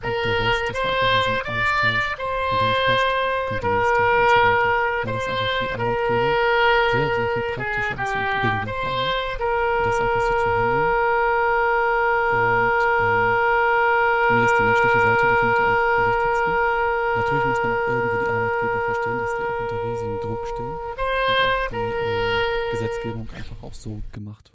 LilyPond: \new Staff \with { instrumentName = "oboe" } { \time 4/4 \tempo 4 = 83 ais'4 c''4 d''4 c''4~ | c''4 ais'2 c''4 | ais'2~ ais'8 gis'8 g'4 | c''4 ais'2.~ |
ais'1~ | ais'1~ | ais'1~ | ais'4 c''4 ais'2 | }